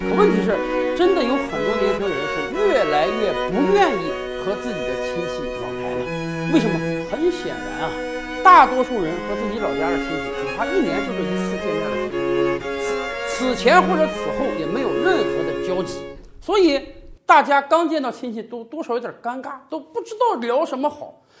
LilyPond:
<<
  \new Staff \with { instrumentName = "violin" } { \time 4/4 \tempo 4 = 119 ais'4 b'4 cis''4 e''4 | fis''4 e''4 dis''4 cis''4 | dis''1 | gis''2 fis''2~ |
fis''2. f''4~ | f''8 fis''16 gis''16 fis''8 f''8 dis''2 | cis''4 f''2 dis''4~ | dis''8 cis''2.~ cis''8 | }
  \new Staff \with { instrumentName = "violin" } { \time 4/4 fis'2. b'4 | cis''4 b'8 cis''4 b'8 ais'8 cis''8~ | cis''8 b'2.~ b'8~ | b'1~ |
b'2 c''4 gis'4 | cis''2. c''4 | gis'4 cis''2~ cis''8 c''16 ais'16 | c''4 gis'2. | }
  \new Staff \with { instrumentName = "viola" } { \time 4/4 cis'4 dis'4 cis'4 gis'4 | fis'1~ | fis'1 | e'2 dis'2~ |
dis'2. cis'4 | gis'4 cis'4 ais'4 gis'8 fis'8 | f'4 gis'4 ais'2 | gis'8 dis'8 f'2. | }
  \new Staff \with { instrumentName = "cello" } { \time 4/4 fis4 b4 ais4 gis4 | ais4 gis8 ais8 b4 fis8 ais8 | b2. b,4 | e2 b2~ |
b2 gis4 cis'4~ | cis'8 c'8 ais8 gis8 fis4 gis4 | cis4 cis'8 c'8 ais8 gis8 fis4 | gis4 cis2. | }
>>